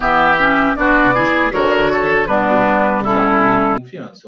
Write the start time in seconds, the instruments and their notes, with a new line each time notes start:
0.00 bassoon E3, clarinet B3, oboe G4, flute E5
0.38 clarinet C#4
0.75 bassoon B3, clarinet D4, oboe F#4, flute D5
1.14 clarinet E4, oboe G#4
1.50 bassoon D3, clarinet F#4, oboe A#4, flute C#5
1.92 oboe A4
2.26 bassoon G3, clarinet B3, oboe D4, flute B4
3.03 clarinet C#4, oboe E4, flute A4